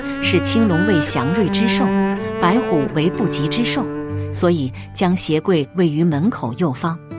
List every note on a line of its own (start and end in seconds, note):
0.00 0.70 C#4
0.70 1.06 D4
1.09 1.45 A#3
1.45 2.16 G3
2.16 2.88 A3
2.89 4.34 D3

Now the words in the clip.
是青龙为祥瑞之兽，白虎为不吉之兽，所以将鞋柜位于门口右方，